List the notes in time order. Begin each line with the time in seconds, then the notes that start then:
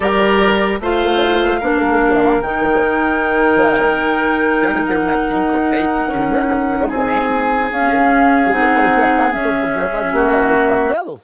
0.00 G3 G4 A#4 D5
0.80 A3 F4 C5 F5
1.60 A#3 D4 A#4
2.41 D#3 D#4 G5
4.86 F#5
5.30 D#4
6.08 C#4
6.89 C4 G#4 G#5
7.71 C#4 F5
8.50 C4 D#4 F#5
9.31 C#4 E5
10.12 A#3 F#4